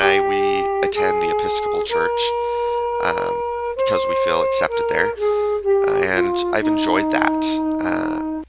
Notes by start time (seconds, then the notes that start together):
0.00 G4
0.92 G#4
1.89 A#4
3.76 C5
4.67 A#4
5.16 G#4
5.60 G4
6.10 F4
6.57 D#4